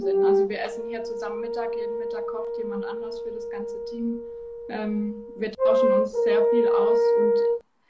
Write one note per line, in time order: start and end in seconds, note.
0.00 0.49 G4
0.49 5.57 A#4
5.57 6.08 C5
6.13 7.61 A#4